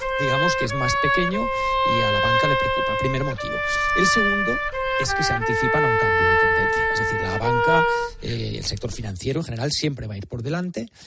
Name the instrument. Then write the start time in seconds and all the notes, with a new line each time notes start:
oboe
0.00 C5
0.69 C#5
1.32 C5
3.37 D5
4.72 C5
5.07 G4
5.40 A4
7.42 A#4